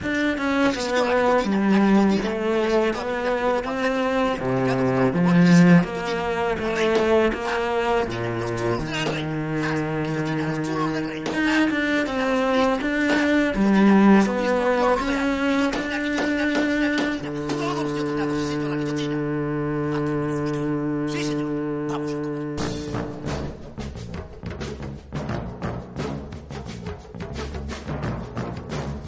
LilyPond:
\new Staff \with { instrumentName = "cello" } { \time 4/4 \tempo 4 = 82 d'8 cis'8 b4 g4 a4 | b4 c'4 c4 f4 | ais4 a4 ais4 ais,4 | dis2.~ dis8 dis'8 |
d'8 c'4 d'4 g4 b8~ | b8 cis'4 d'2 d8~ | d1~ | d1 | }